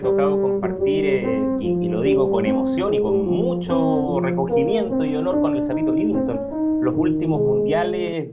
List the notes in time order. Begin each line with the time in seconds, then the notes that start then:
0.01 G3
0.61 F#3
0.79 G3
1.22 C4
1.62 F3
2.04 G3
2.44 C4
2.85 G#3
3.06 G3
3.25 F3
3.68 C4
4.07 F3
4.49 A#3
4.89 C4
5.31 D4
5.70 D#4
6.14 C4
6.30 C#4
6.51 D#4
6.94 D#3
7.33 G#3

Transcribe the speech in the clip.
tocado compartir, eh, y, y, lo digo con emoción y con mucho recogimiento y honor con el Sapito Livington los últimos mundiales,